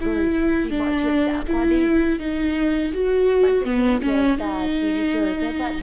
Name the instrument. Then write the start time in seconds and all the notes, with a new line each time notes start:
viola
0.00 E4
0.70 D4
1.47 E4
2.19 D#4
2.93 F#4
3.64 B3
4.02 C#4
4.37 D#4